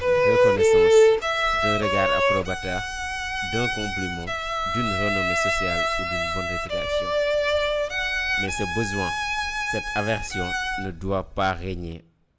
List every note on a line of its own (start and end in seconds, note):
0.00 0.57 B4
0.57 1.18 A4
1.21 1.81 E5
1.81 2.42 C#5
2.45 4.26 F#5
4.26 6.69 E5
6.69 7.89 D5
7.89 8.47 F#5
8.47 10.29 G#5
10.30 10.90 F#5